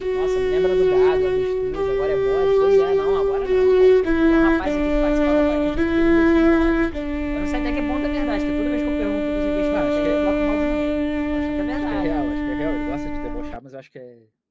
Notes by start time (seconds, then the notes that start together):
0.00 F#4
1.74 G4
3.45 F#4
4.04 E4
4.64 D4
5.76 E4
6.92 D4